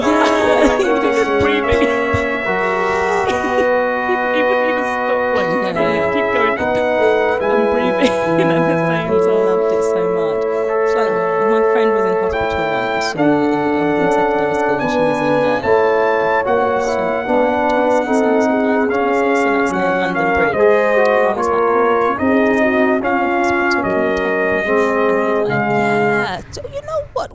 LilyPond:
<<
  \new Staff \with { instrumentName = "trumpet" } { \time 4/4 \tempo 4 = 73 cis''4 fis''4 e''2 | dis''2. e''4 | fis''4 gis''2 e''4~ | e''2. g''4 |
fis''2 gis''4 a''4 | fis''2. f''4 | fis''8 f''8 dis''4 cis''4 dis''4 | f''4 dis''2 f''4 | }
  \new Staff \with { instrumentName = "horn" } { \time 4/4 gis'4 cis''2 ais'4 | b'2. gis'4 | b'2. cis''4~ | cis''1 |
a'2 b'4 cis''4~ | cis''4 b'4 a'8 gis'4. | cis''8 ais'8 c''4 ais'4 gis'8 fis'8 | f'4 ais'4 gis'2 | }
  \new Staff \with { instrumentName = "trombone" } { \time 4/4 e'8 dis'8 cis'2 fis'4~ | fis'2. e'4 | dis'4 e'2.~ | e'4 a'2 e'4 |
d'2. e'4 | fis'8 e'8 d'4 dis'4 cis'4~ | cis'4 gis'8 fis'8 f'4 dis'4 | cis'2 c'4 gis4 | }
  \new Staff \with { instrumentName = "tuba" } { \time 4/4 cis'8 b8 ais8 gis8 ais4 fis4 | b2. cis'4 | b8 a8 gis8 fis8 e4 a4~ | a1 |
d'4 cis'4 b4 a4 | ais4 b4 c'4 cis'4 | fis4 gis4 ais4 c'4 | cis'4 fis4 gis4 cis4 | }
>>